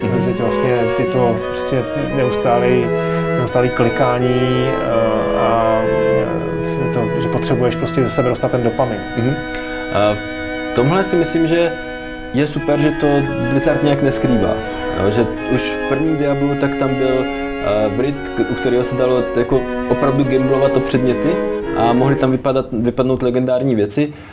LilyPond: <<
  \new Staff \with { instrumentName = "violin" } { \time 4/4 \tempo 4 = 86 cis''2 dis''2 | e''4 fis''4 e''4 d''4 | c''4 b'2 e''4 | fis''1~ |
fis''2 gis''2 | fis''2 gis''4 f''4~ | f''2 fis''4 cis''4 | dis''4 cis''4 b'4 ais'4 | }
  \new Staff \with { instrumentName = "horn" } { \time 4/4 ais'8 b'8 cis''2 b'4~ | b'4. a'8 g'8 a'8 b'4 | a'4 gis'2 b'4~ | b'1~ |
b'2. cis''4~ | cis''4 b'8 a'8 gis'2~ | gis'2 fis'2~ | fis'4 g'4 gis'4. g'8 | }
  \new Staff \with { instrumentName = "viola" } { \time 4/4 fis'2~ fis'8 dis'8 gis'4~ | gis'4 dis'4 e'2~ | e'1 | dis'1~ |
dis'2 e'2~ | e'4 dis'2 cis'4~ | cis'1 | b4 cis'4 dis'4 e'8 dis'16 cis'16 | }
  \new Staff \with { instrumentName = "cello" } { \time 4/4 fis8 gis8 ais8 fis8 b8 ais8 gis8 fis8 | e4 b4 c'4 gis4 | a4 e2. | b1~ |
b2 e'8 dis'8 cis'8 b8 | a4 b4 c'4 cis'4~ | cis'2 ais2 | b4 ais4 gis4 cis8 dis8 | }
>>